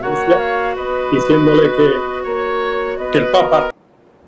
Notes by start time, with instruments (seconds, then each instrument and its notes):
0.00 bassoon A#3, clarinet F#4, oboe C#5, flute F#5
0.38 flute F5
0.75 bassoon B3, oboe B4, flute D#5
2.23 bassoon A#3, oboe C#5, flute C#5
2.97 bassoon B3, oboe B4, flute D#5
3.36 oboe A#4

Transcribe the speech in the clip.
Lucia, diciéndole que, que el Papa